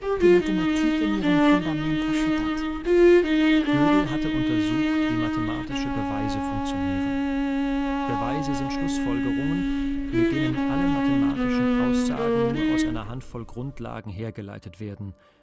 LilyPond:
\new Staff \with { instrumentName = "viola" } { \time 4/4 \tempo 4 = 148 g'8 f'8 dis'2 d'4 | dis'2. f'4 | dis'4 d'4 dis'2~ | dis'2 cis'2~ |
cis'1~ | cis'1~ | cis'4 e'8 dis'8 cis'2 | b2 ais4 dis'4 | }